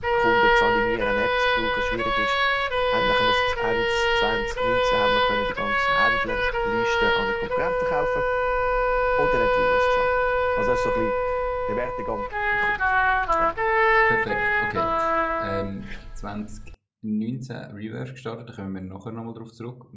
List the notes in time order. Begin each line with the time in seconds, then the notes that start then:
0.02 A#4
0.99 B4
1.98 C#5
2.70 B4
3.55 A#4
4.56 B4
5.56 C#5
6.27 B4
6.52 A#4
7.49 B4
12.31 G#4
12.78 F#4
13.26 E4
13.56 A4
14.27 G#4
14.74 E4